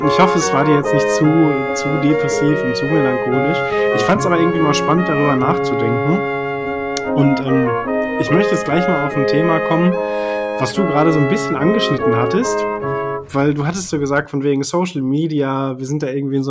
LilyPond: <<
  \new Staff \with { instrumentName = "trumpet" } { \time 4/4 \tempo 4 = 145 cis''2 dis''4 f''4~ | f''2 dis''2 | f''4 dis''4 cis''2 | dis''4 f''2.~ |
f''4~ f''16 fis''16 f''8 dis''8 cis''8 dis''4~ | dis''4 f''4 dis''2 | gis''2 e''2 | dis''4 cis''4 c''4 cis''4 | }
  \new Staff \with { instrumentName = "horn" } { \time 4/4 gis'4 ais'4 c''4 cis''4~ | cis''2. c''4 | cis''4 c''4 gis'2~ | gis'1~ |
gis'2 ais'4 gis'8 ais'8 | c''4 cis''4 c''2~ | c''2 gis'2~ | gis'8 fis'8 e'8 fis'8 gis'2 | }
  \new Staff \with { instrumentName = "trombone" } { \time 4/4 f'4 fis'8 f'8 dis'4 gis'4~ | gis'4 ais'2 gis'4~ | gis'4. fis'8 f'4 cis'4~ | cis'8 c'8 cis'2.~ |
cis'4 dis'4 g'8 f'8 dis'4 | gis'1 | dis'2 cis'2 | c'4 cis'4 dis'4 e'4 | }
  \new Staff \with { instrumentName = "tuba" } { \time 4/4 cis'4 fis4 gis4 cis4 | cis'8 c'8 ais8 gis8 fis4 gis4 | cis4 gis4 cis4 f4 | gis4 cis2. |
cis'4 c'4 ais4 c'4 | gis4 cis'4 gis2~ | gis2 cis'4 cis4 | gis4 a4 gis4 cis4 | }
>>